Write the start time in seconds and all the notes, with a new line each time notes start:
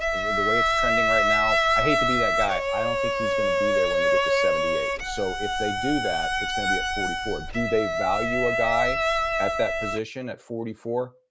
0.00 E5
2.49 C#5
5.00 F#5
7.54 E5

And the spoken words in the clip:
The way it's trending right now, I hate to be that guy. I don't think he's going to be there when they get to 78. So if they do that, it's going to be at 44. Do they value a guy at that position at 44?